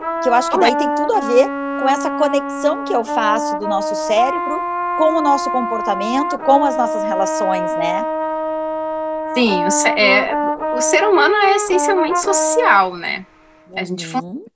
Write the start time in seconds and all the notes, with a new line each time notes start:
0.00 E4
0.56 D4
1.12 C#4
3.06 D4
3.61 D#4
4.16 F4
6.39 D#4
9.48 D4
9.98 C4
10.30 D4
10.60 D#4
11.14 G#4
11.70 D4
11.95 D#4
12.10 F4
12.24 D#4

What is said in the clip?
Que eu acho que daí tem tudo a ver com essa conexão que eu faço do nosso cérebro com o nosso comportamento, com as nossas relações, né? Sim, o, é, o ser humano é essencialmente social, né? Uhum. A gente uhum.